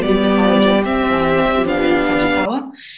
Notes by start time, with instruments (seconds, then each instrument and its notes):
0.00 cello G3, viola B3, violin G4 D5
0.84 viola C4, cello C4, violin E5
1.65 cello B3, viola D4, violin F5